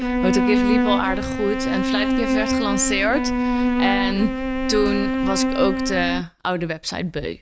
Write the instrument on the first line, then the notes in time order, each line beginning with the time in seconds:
viola
0.00 B3
1.03 C4
3.12 B3
4.17 C4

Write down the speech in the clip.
HotelGift liep al aardig goed en FlightGift werd gelanceerd. En toen was ik ook de oude website beu.